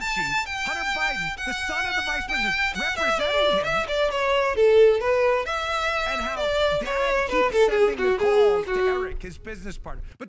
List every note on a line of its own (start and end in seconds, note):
0.00 0.45 A5
0.46 1.37 G5
1.37 2.27 F#5
2.27 2.73 G5
2.74 2.96 F#5
2.96 3.19 E5
3.19 3.63 D5
3.63 3.86 E5
3.88 4.10 D5
4.10 4.55 C#5
4.55 5.00 A4
5.00 5.45 B4
5.45 6.36 E5
6.36 6.82 D5
6.85 7.28 C#5
7.28 7.51 B4
7.51 7.70 A4
7.70 7.93 G#4
7.98 8.18 F#4
8.18 8.64 G#4
8.67 9.12 F#4